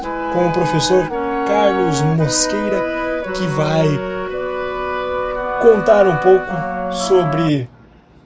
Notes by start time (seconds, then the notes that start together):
0.00 G#3 E4 B4 G#5
0.57 D#4
1.08 A#3 C#4 C#5 F#5
2.15 B3 D#4 B4 D#5
2.68 E4
3.22 F#3 F#4 C#5
3.77 A#4
4.29 B3 B4 D5
5.34 B3 F#4
6.45 F#3 A#3 C#5
6.98 E4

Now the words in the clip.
com o professor Carlos Mosqueira, que vai contar um pouco sobre